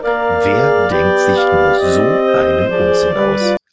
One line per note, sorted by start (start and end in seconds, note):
0.00 0.89 A#3
0.00 0.45 A#4
0.00 2.24 D5
0.00 0.91 F5
0.46 0.88 G#4
0.88 1.78 B3
0.88 2.67 G4
0.88 1.36 G5
1.36 1.79 F5
1.79 2.70 C4
1.79 2.68 D#5
2.24 3.13 C5
2.69 3.14 F3
2.69 3.13 G#4
2.69 3.57 D5
3.14 3.57 G3
3.14 3.36 G4
3.14 3.57 B4
3.40 3.57 F4